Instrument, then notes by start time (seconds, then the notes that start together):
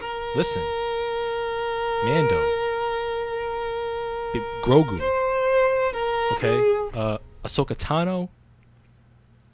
violin
0.00 A#4
4.99 C5
5.92 A#4
6.42 G#4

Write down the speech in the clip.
Listen, Mando, B- Grogu, okay, uh, Ahsoka Tano,